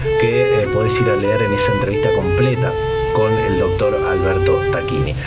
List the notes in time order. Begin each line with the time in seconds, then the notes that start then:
0.03 A4
0.31 G#4
0.64 F#4
1.23 B4
1.92 A4
2.21 G#4
2.54 A4
3.80 G4